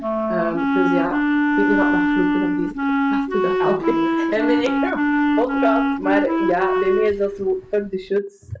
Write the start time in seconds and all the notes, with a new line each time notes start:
0.00 A3
0.54 C#4
1.08 D4
2.73 C#4
3.28 F#4
3.79 E4
4.35 D4
4.62 C#4
4.93 D4
5.44 C#4
6.00 D4
6.25 E4
6.55 F#4